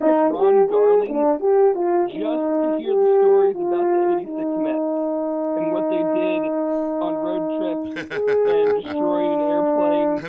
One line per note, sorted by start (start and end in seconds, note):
0.00 0.36 D#4
0.37 0.69 G4
0.69 1.04 G#4
1.08 1.40 D4
1.40 1.75 G4
1.75 2.10 F4
2.13 2.83 D#4
2.83 3.54 G4
3.54 4.24 F4
4.24 8.11 D#4
8.11 8.82 G#4
8.83 10.24 D4